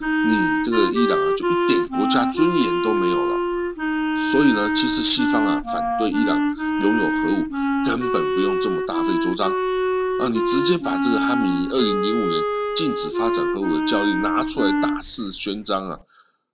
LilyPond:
\new Staff \with { instrumentName = "clarinet" } { \time 4/4 \tempo 4 = 128 dis'4. f'8 g'4 f'4 | c'4 f'2. | dis'2. d'4 | ais4 d'4 dis'2 |
cis'4 fis'2 e'4 | fis'2 f'4 cis'4~ | cis'4 gis'2. | f'4 dis'2 d'4 | }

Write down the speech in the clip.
你这个伊朗啊，就一点国家尊严都没有了。所以呢，其实西方啊反对伊朗拥有核武，根本不用这么大费周章啊！你直接把这个哈米尼二零零五年禁止发展核武的教令拿出来大肆宣张啊，